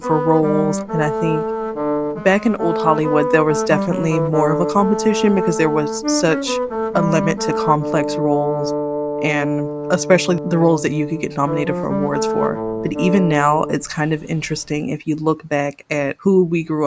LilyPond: \new Staff \with { instrumentName = "bassoon" } { \time 4/4 \tempo 4 = 139 b4 g4 a2 | d4 gis4 a4 b4 | a8 g8 fis8 e8 d4 a4~ | a2 d'8 cis'8 b8 a8 |
g4 a4 d2~ | d1~ | d2~ d8 e8 f8 g8 | a4 a,4 d2 | }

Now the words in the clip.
for roles. And I think back in old Hollywood, there was definitely more of a competition because there was such a limit to complex roles and especially the roles that you could get nominated for awards for. But even now, it's kind of interesting if you look back at who we grew